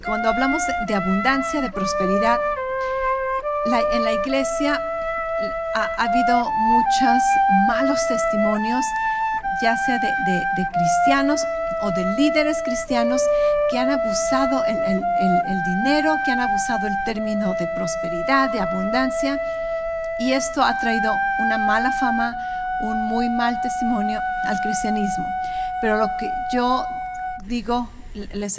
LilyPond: \new Staff \with { instrumentName = "flute" } { \time 4/4 \tempo 4 = 70 f''4 e''4 d''4 c''4 | d''4 e''2 f''8 a''8 | g''4 e''4 a''4 g''4~ | g''8 f''8 e''2 d''4 |
e''4. f''8 g''2 | e''1 | g''2 fis''2~ | fis''1 | }